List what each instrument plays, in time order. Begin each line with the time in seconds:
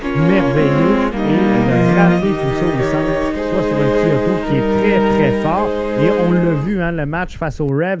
0.00 cello A#3, viola C#4, violin F4 C#5
0.55 cello G#3, viola C4
1.11 cello G3, viola A#3, violin D#4 D#5
1.66 cello F3, violin F4
2.21 cello D#3, viola D#4, violin G4
2.78 violin C#5
3.33 cello G#3, violin G#4 C5
4.41 cello G3, violin A#4
5.55 cello G#3, violin G#4 C5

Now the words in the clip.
merveilleux et euh, de ramener tout ça au centre, soit sur un Kyoto qui est très, très fort. Et on l'a vu, hein, le match face au Rev,